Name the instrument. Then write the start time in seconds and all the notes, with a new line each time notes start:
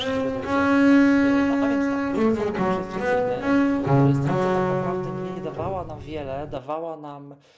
double bass
0.00 C4
0.44 C#4
2.15 A3
2.35 G#3
2.57 F#3
2.99 B3
3.41 C#4
3.86 C#3
4.27 F#3